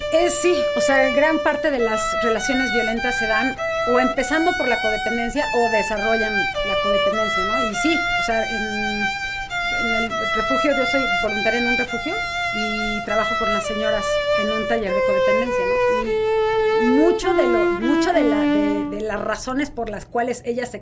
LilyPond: \new Staff \with { instrumentName = "violin" } { \time 4/4 \tempo 4 = 101 d''2. e''4 | fis''4 g''4 e''4 fis''4~ | fis''4 a''4 g''4 d''4 | e''4 f''4 g''2 |
f''4 e''4 f''4 g''4 | f''2 e''4 d''4~ | d''4 c''4 b'4 a'4~ | a'4 f'4 e'8 d'4. | }